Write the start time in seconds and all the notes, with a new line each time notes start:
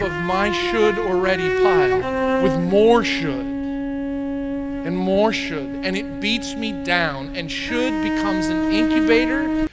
0.02 F4
1.33 F#4
2.02 C4
2.67 C#4
7.67 D#4